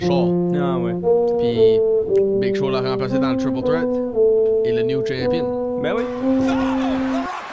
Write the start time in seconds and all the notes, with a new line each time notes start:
0.00 F3
1.02 A#3
1.55 A3
2.08 G3
3.09 C4
3.62 B3
4.13 A3
5.20 B3
6.21 C4